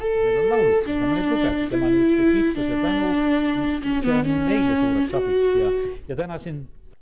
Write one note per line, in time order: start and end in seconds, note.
0.00 0.85 A4
0.85 1.70 D4
1.71 2.55 E4
2.55 3.82 D4
3.83 4.03 C#4
4.03 4.23 B3
4.23 5.08 C#4
5.09 5.93 F#4